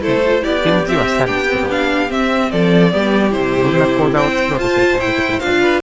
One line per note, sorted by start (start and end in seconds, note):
0.00 0.42 A3
0.00 0.21 E4
0.00 0.42 A4
0.00 0.44 C5
0.26 0.41 F4
0.41 0.87 B3
0.41 0.62 E4
0.41 2.49 G4
0.41 0.85 D5
0.64 0.84 D4
0.84 1.25 C4
0.84 1.27 C4
0.84 1.26 E5
1.26 2.10 B3
1.26 1.46 D4
1.26 1.67 G5
1.47 1.68 C4
1.69 2.08 D4
1.69 2.11 F5
2.08 2.90 C4
2.08 2.51 C4
2.08 2.51 E5
2.51 2.93 F3
2.51 2.93 A4
2.51 3.32 D5
2.90 3.33 G3
2.90 3.30 B3
2.90 4.15 G4
3.30 4.16 C3
3.30 4.54 E4
3.30 4.14 C5
4.15 4.56 C4
4.15 5.60 C5
4.15 4.58 G5
4.56 4.97 F4
4.56 4.98 F4
4.56 4.99 A5
4.98 5.39 E4
4.98 5.42 E4
4.98 5.39 G5
5.39 5.80 D4
5.39 5.80 F4
5.39 5.80 F5
5.60 5.80 B4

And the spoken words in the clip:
返事はしたんですけど、どんな講座を作ろうとしてるか教えてください。